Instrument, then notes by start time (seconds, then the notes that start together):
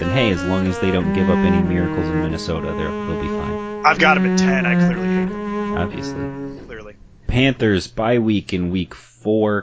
cello
0.00 C4
0.34 C#4
0.66 A#3
1.02 G3
1.65 D#3
2.30 G#3
3.97 F#3
4.60 F3
4.95 F#3
5.27 G#3
5.91 C#3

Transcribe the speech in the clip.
And hey, as long as they don't give up any miracles in Minnesota, they're, they'll be fine. I've got them at ten. I clearly hate them. Obviously. Clearly. Panthers bye week in week four.